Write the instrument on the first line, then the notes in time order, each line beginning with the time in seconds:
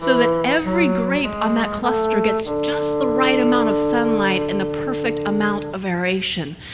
bassoon
0.00 E3
0.64 F#3
1.22 G#3
1.81 A3
2.45 D3